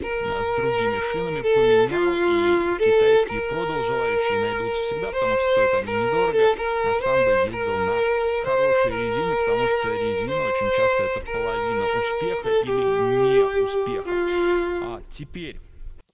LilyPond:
\new Staff \with { instrumentName = "violin" } { \time 4/4 \tempo 4 = 128 ais'2. a'4 | f'2 a'4 ais'4~ | ais'2. c''4~ | c''8 ais'4 a'8 ais'4 c''4 |
ais'2 c''4 ais'4~ | ais'2 c''2 | ais'2~ ais'8 a'8 g'4~ | g'2 f'2 | }